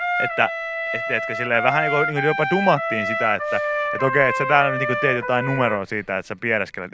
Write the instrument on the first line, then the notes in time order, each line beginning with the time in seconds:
trumpet
0.00 F5
0.29 E5
1.53 F5
2.15 G5
2.76 E5
3.38 D5
3.99 C5
4.58 D5
5.21 B4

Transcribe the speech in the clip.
Että et, tiedätkö, silleen vähän niin kuin, niin kuin jopa dumattiin sitä, että et okei, että sä täällä nyt niin kuin teet jotain numeroa siitä, että sä piereskelet.